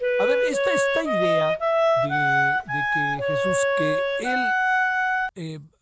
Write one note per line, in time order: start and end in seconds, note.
0.00 0.52 B4
0.52 1.04 C#5
1.04 1.57 D#5
1.59 2.09 E5
2.09 2.62 F#5
2.67 3.18 G#5
3.18 4.23 C#5
4.23 5.29 F#5